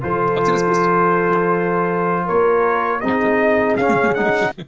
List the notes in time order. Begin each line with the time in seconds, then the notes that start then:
0.00 F3 F4 A4 C5
2.25 A#3 A#4 C#5
3.00 C4 D#4 G#4 D#5
3.76 C#4 F5
4.14 D#4 F#5